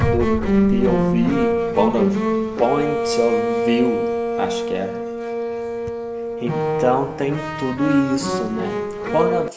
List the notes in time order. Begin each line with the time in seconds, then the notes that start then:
0.00 A#3
0.21 A3
0.44 G3
0.86 F3
1.30 A#3
1.74 A3
1.95 G3
2.14 A3
2.61 A#3
6.47 D#3
7.35 D#4
7.77 C#4
8.21 F#3
8.63 G#3
9.07 A#3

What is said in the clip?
do POV, Point of, point of View, acho que é. Então tem tudo isso, né? Point of